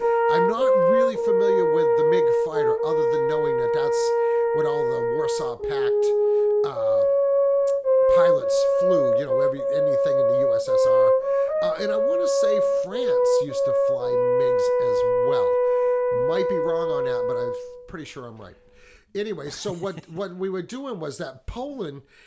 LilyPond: \new Staff \with { instrumentName = "horn" } { \time 4/4 \tempo 4 = 107 ais'4 c''4 ais'2~ | ais'8 a'8 ais'2.~ | ais'2 gis'2 | cis''2 c''4 cis''4~ |
cis''8 c''8 cis''2 c''4 | cis''8 dis''8 cis''2 b'4 | cis''4 b'2.~ | b'1 | }